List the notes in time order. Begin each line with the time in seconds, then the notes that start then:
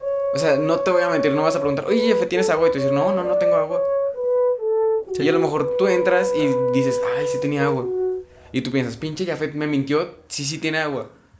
0.00 C#5
1.84 B4
2.32 A4
2.53 B4
2.76 C#5
3.22 D5
3.67 C#5
4.14 B4
4.58 A4
5.07 F#4
5.54 B4
7.56 A#4
7.79 F#4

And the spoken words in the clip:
O sea, no te voy a mentir, no vas a preguntar, oye, Jefe, ¿tienes agua? Y tú dices, no, no, no tengo agua. Sí. Y a lo mejor tú entras y dices, ay, sí tenía agua. Y tú piensas, pinche Jafet me mintió, sí, sí tiene agua.